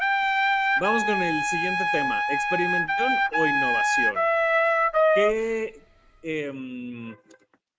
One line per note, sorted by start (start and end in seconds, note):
0.00 0.82 G5
0.83 2.87 G#5
2.87 3.28 G5
3.32 4.14 G#5
4.15 4.93 E5
4.93 5.34 D#5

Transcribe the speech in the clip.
Vamos con el siguiente tema, experimentación o innovación. ¿Qué, em,